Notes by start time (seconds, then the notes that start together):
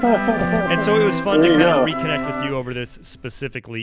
0.00 G3 B3 G4 E5
0.32 F3 D5
0.64 E3 C4 C5
1.25 D3 B3 F4 D5
1.89 C3 C4 E4 E5
2.21 D4